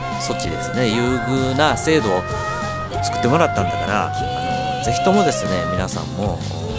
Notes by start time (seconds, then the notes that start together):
0.00 F5
1.91 D#5
2.91 F5
3.91 F#5
4.84 F5
5.32 D#5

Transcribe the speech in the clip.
措置ですね。優遇な制度を作ってもらったんだから、あのぜひともですね皆さんも